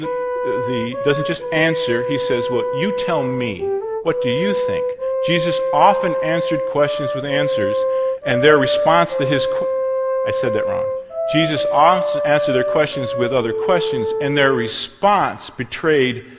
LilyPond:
\new Staff \with { instrumentName = "horn" } { \time 4/4 \tempo 4 = 130 b'2 cis''4 b'4~ | b'2.~ b'8. g'16~ | g'16 a'8 b'2 c''4~ c''16~ | c''2~ c''8. d''4 c''16~ |
c''4.~ c''16 d''2 c''16~ | c''1 | e''4 d''2. | cis''4 a'2. | }